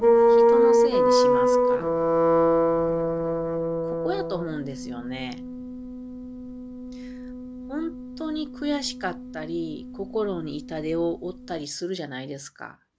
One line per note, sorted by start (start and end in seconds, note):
0.00 0.89 A#3
0.89 1.78 B3
1.78 4.47 E3
4.47 11.63 B3